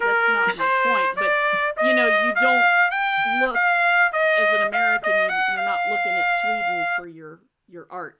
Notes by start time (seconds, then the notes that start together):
0.00 A#4
0.59 C5
1.16 D5
1.76 D#5
2.35 F5
2.90 G5
3.54 F5
4.12 D#5
4.72 F5
5.02 D#5
5.28 F#5
5.57 F5